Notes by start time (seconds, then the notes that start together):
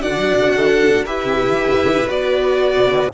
0.00 D4 F#4 D5 F#5
0.56 A4
1.04 E4 G4 B4 E5
2.08 B3 F#4 D5